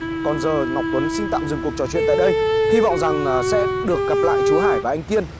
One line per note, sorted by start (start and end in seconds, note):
0.00 1.93 E4
1.94 2.89 A4
2.89 3.86 F#4
3.91 4.83 G4